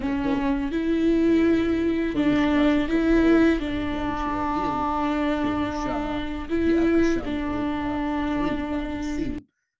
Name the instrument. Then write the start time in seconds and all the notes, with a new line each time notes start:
viola
0.00 C#4
0.71 E4
2.16 D4
2.88 E4
3.59 D4
6.49 E4
7.25 D4